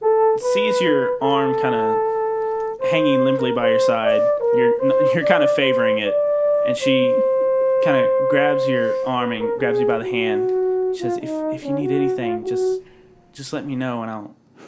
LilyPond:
\new Staff \with { instrumentName = "horn" } { \time 4/4 \tempo 4 = 150 a'4 b'2 a'4~ | a'2. c''4~ | c''8 ais'8 c''4 d''4 ais'4 | c''4 d''4 c''4 d''4~ |
d''4 c''2.~ | c''2. b'8 ais'8 | gis'4 fis'2~ fis'8 f'8 | dis'4 cis'8 fis'4 f'8 fis'4 | }